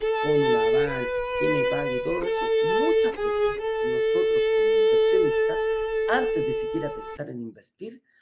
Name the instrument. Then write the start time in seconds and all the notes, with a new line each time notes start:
violin
0.00 A4
0.87 B4
2.23 A4
3.15 G#4
3.58 A4